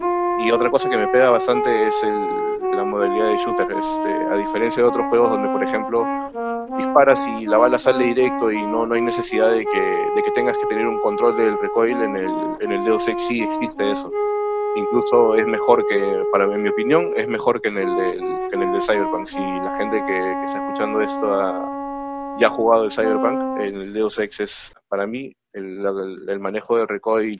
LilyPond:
\new Staff \with { instrumentName = "saxophone" } { \time 4/4 \tempo 4 = 81 f'4 fis'4 gis'4. fis'8 | f'4 dis'4. cis'8 c'4 | cis'8 ais8 c'8 cis'8 dis'8 c'8 cis'8 dis'8 | f'8 fis'8 gis'2. |
cis'8 dis'8 f'4 dis'8 cis'8 gis'4~ | gis'1 | f'8 fis'8 f'8 dis'8 cis'2~ | cis'2. c'4 | }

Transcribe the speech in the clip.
Y otra cosa que me pega bastante es el, la modalidad de shooter. Este, a diferencia de otros juegos donde, por ejemplo, disparas y la bala sale directo y no, no hay necesidad de que, de que tengas que tener un control del recoil, en el, en el Deus Ex sí existe eso incluso es mejor que, para en mi opinión, es mejor que en el del, que en el Cyberpunk. Si la gente que, está escuchando esto ya ha jugado el Cyberpunk, el Deus Ex es, para mí, el, manejo del recoil